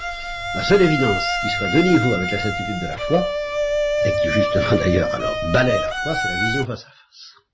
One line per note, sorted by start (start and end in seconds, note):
0.00 2.96 F5
2.98 5.19 D5
5.19 5.90 D#5
5.90 6.64 F#5